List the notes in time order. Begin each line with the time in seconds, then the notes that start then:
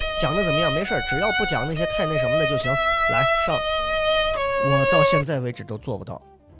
0.00 D#5
0.84 F#5
1.76 D#5
2.62 E5
3.49 D#5
4.36 C#5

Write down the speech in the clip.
讲的怎么样？没事只要不讲那些太那什么的就行。来上，我到现在为止都做不到。